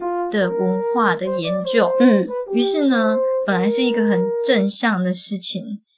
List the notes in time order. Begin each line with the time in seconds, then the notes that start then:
0.00 F4
0.40 A#4
1.23 C5
1.44 D5
1.64 C5
2.27 B4
2.46 G4
2.88 C5
3.49 A#4